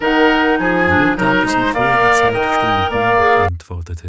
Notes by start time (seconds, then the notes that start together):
0.00 D#3 D#4 A#4 F#5
0.58 F3 G#4 G#5
0.88 D4
1.16 F#3 D#4 A#4 A#5
1.44 G#3 C5
1.73 A#3 A#4 D5 F5
2.33 D#3 D#5 G5
2.88 A#3 D5 F5
3.18 G#4